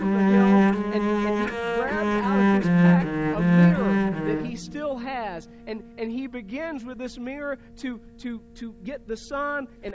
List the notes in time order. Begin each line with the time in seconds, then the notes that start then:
0.00 G3
0.73 G#3
1.49 A#3
1.90 G#3
2.23 G3
2.63 F3
3.02 D#3
3.38 F3
3.75 G3
4.12 D#3
4.48 A#3